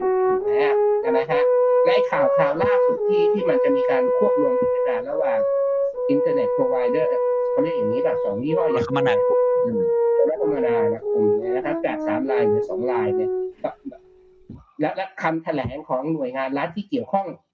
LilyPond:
\new Staff \with { instrumentName = "horn" } { \time 4/4 \tempo 4 = 142 fis'4 gis'4. ais'8 b'4~ | b'4 cis''4 b'4 gis'4 | b'1 | cis''2 b'2~ |
b'1 | ais'4 b'2 ais'4~ | ais'8 gis'8 ais'4 gis'4 fis'8 e'8 | dis'4 gis'4 fis'2 | }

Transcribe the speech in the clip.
ถูกไหมใช่ไหมฮะและไอ้ข่าวข่าวล่าสุดที่ที่มันจะมีการควบรวมกิจการระหว่าง อินเทอร์เน็ต provider เขาเรียกอย่างนี้แบบสองยี่ห้อแล้ย่างคมนาคมโทรคมนาคมเนี่ยนะครับจากสามรายเหลือสองรายเนี่ยและและคำแถลงของหน่วยงานรัฐที่เกี่ยวข้อง